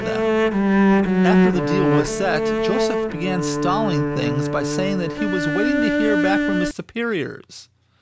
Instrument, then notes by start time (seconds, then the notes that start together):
cello
0.00 A3
0.52 G3
1.05 F#3
1.53 D3
2.06 A3
3.12 D3
5.16 D4